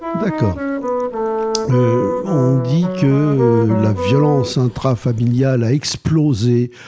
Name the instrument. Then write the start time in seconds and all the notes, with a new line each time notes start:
bassoon
0.00 E4
0.27 D#4
0.55 C#4
0.80 B3
1.11 A3
1.68 B3
2.23 E3
2.81 F#3
3.08 G#3
3.37 A#3
3.68 F#3
3.94 B3